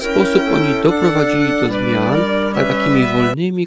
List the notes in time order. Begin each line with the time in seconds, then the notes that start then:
0.00 C#4 E4 A#4 G5
0.45 A4
0.87 D4 F#5
1.67 G3 B4 D5
2.11 A#4
2.51 C#4 B4 E5
2.91 B3